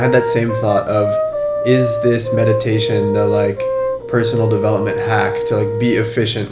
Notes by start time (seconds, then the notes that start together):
0.01 A#4
0.47 C5
0.66 D5
0.91 D#5
1.32 D5
2.22 C5
2.70 A#4
3.55 C5
4.00 A#4